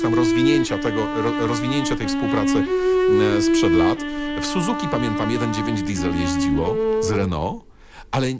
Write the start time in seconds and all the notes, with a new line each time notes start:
0.00 E4
0.68 D4
2.00 C#4
2.66 F#4
3.30 E4
3.96 D4
5.95 C#4
6.62 A3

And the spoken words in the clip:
tam rozwinięcia tego, rozwinięcie tej współpracy e, sprzed lat. W Suzuki pamiętam 1.9 diesel jeździło z Renault. Ale